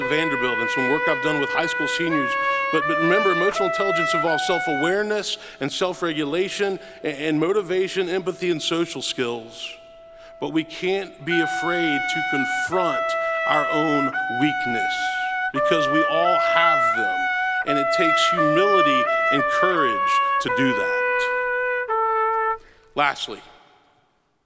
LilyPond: \new Staff \with { instrumentName = "trumpet" } { \time 4/4 \tempo 4 = 85 b'2. cis''4 | d''4 e''4 fis''4 e''4~ | e''1~ | e''1 |
fis''2 e''2 | fis''2 d''4 e''4 | fis''4 e''4 d''4 e''8 d''8 | cis''4 b'2 a'4 | }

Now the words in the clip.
at Vanderbilt and some work I've done with high school seniors. But, but remember, emotional intelligence involves self awareness and self regulation and, and motivation, empathy, and social skills. But we can't be afraid to confront our own weakness because we all have them. And it takes humility and courage to do that. Lastly,